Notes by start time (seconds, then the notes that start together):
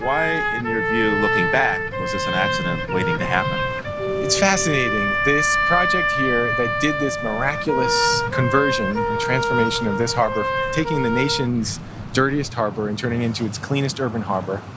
0.00 G#4
0.63 A4
1.91 C5
2.88 A#4
3.18 C5
3.83 D5
7.67 A#4
8.30 C5
8.94 A#4
10.20 C5
10.84 A#4